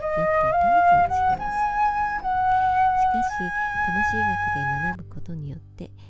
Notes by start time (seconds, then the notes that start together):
0.00 D#5
0.52 F5
1.08 F#5
1.38 G#5
2.21 F#5
3.29 G#5